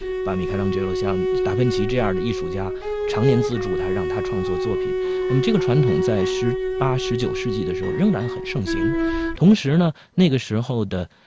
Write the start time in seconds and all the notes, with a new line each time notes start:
0.01 F#4
2.81 G#4
3.52 F#4
8.65 E4